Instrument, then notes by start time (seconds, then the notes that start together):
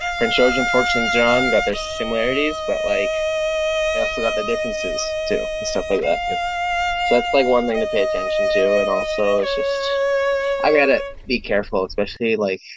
violin
0.00 F5
1.73 D#5
6.02 F5
7.74 D#5
9.42 C#5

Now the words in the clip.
Prince George and Fort St. John got their similarities, but like they also got their differences too and stuff like that. Yep. So that's like one thing to pay attention to, and also it's just I gotta be careful, especially like